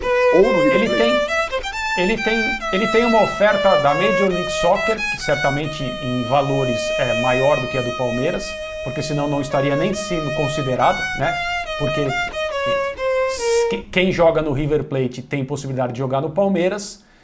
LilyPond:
\new Staff \with { instrumentName = "violin" } { \time 4/4 \tempo 4 = 139 b'4 c''4 d''4 e''8 c''16 g''16 | a''4 g''4 e''2 | d''4 cis''4 dis''4 e''8 gis''8 | fis''4 dis''2.~ |
dis''1~ | dis''2 cis''4 dis''4~ | dis''4 fis''4 f''4 dis''4 | f''8 dis''8 cis''4 c''4 ais'4 | }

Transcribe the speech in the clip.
Né? Ou no River ele Plate. Tem, ele tem, ele tem uma oferta da Major League Soccer, que certamente em valores é maior do que a do Palmeiras, porque senão não estaria nem sendo considerada, né? Porque quem joga no River Plate tem possibilidade de jogar no Palmeiras,